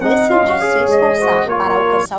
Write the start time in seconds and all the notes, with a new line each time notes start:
0.00 C4 D#4 D#5 F#5
0.29 C#4 F4 F5
0.47 F#4
0.59 G#4 C#5
0.87 G#3 D#5
1.18 F#4 C5
1.45 A#3 F4 A#4 C#5